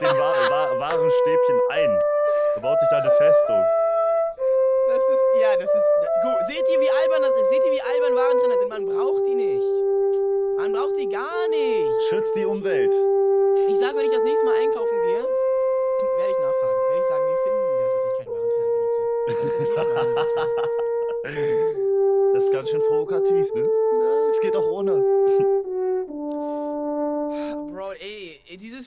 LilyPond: \new Staff \with { instrumentName = "horn" } { \time 4/4 \tempo 4 = 69 c''4 b'4 d''4 e''8 d''8 | e''4 c''4. d''8 e''8 c''8~ | c''4 b'4 g'2~ | g'4 a'4. g'4. |
a'4 ais'8 c''2~ c''8~ | c''4 ais'2.~ | ais'8 a'8 g'4 a'8 g'8 a'4~ | a'8 g'4 fis'8 d'2 | }